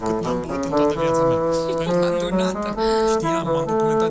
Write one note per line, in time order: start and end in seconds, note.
0.00 0.22 A2
0.23 0.46 B2
0.48 0.70 C#3
0.70 0.93 D3
0.94 1.85 E3
1.85 2.30 F3
2.30 2.53 F#3
2.53 2.75 G#3
2.75 3.21 A3
3.22 3.44 E4
3.44 3.65 E3
3.65 4.10 A3